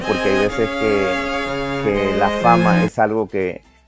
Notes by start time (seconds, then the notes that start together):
0.00 C4 G#4 D#5 G#5
0.48 C#4 C#5 F5
1.46 C#3
1.93 G#3 C5 D#5
2.41 F3 F4 G#5
2.67 D#4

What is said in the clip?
Porque hay veces que, la fama es algo que